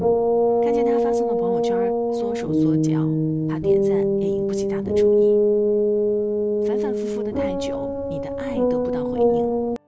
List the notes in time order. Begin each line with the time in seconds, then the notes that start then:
0.00 A#3
2.45 D#3
3.62 G3
4.87 G#3
7.34 C#4
8.55 B3
9.15 A#3